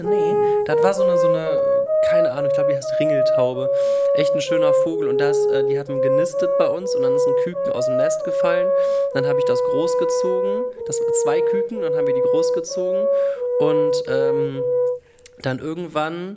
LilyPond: \new Staff \with { instrumentName = "horn" } { \time 4/4 \tempo 4 = 128 gis'4. ais'8 c''4 cis''4 | dis''4 cis''4 dis''4. cis''8~ | cis''4. c''4 gis'4.~ | gis'8 c''4 cis''4 b'4. |
cis''8 dis''4 cis''2 b'8~ | b'2. ais'4~ | ais'4 b'2 cis''4~ | cis''8 b'4. ais'4 b'4 | }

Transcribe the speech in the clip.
Nee, das war so eine, so eine, keine Ahnung, ich glaube, die heißt Ringeltaube. Echt ein schöner Vogel und das, äh, die hatten genistet bei uns und dann ist ein Küken aus dem Nest gefallen. Dann habe ich das großgezogen, das zwei Küken, dann haben wir die großgezogen und ähm, dann irgendwann,